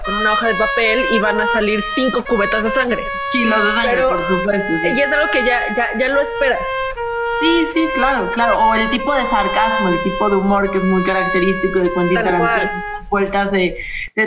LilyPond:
\new Staff \with { instrumentName = "oboe" } { \time 4/4 \tempo 4 = 147 dis''4 cis''4 c''4 ais'4 | dis''4. cis''4 c''8 cis''4~ | cis''2 c''4 gis'4~ | gis'2. ais'4 |
c''4 ais'2 c''4 | ais'8 c''8 cis''4 c''2~ | c''2 cis''2~ | cis''4 c''4 gis'2 | }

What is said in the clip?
con una hoja de papel y van a salir cinco cubetas de sangre. Kilos de sangre, por supuesto. Y es algo que ya, ya, ya lo esperas. Sí, sí, claro, claro. O el tipo de sarcasmo, el tipo de humor que es muy característico de Quentin Tarantino. Las vueltas de, de,